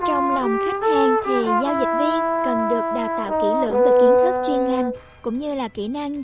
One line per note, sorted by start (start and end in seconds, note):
0.00 0.41 F4
0.42 0.81 G4
0.81 1.22 A4
1.24 1.45 G4
1.45 1.65 F4
1.65 3.28 E4
3.28 3.69 D#4
3.71 4.93 B3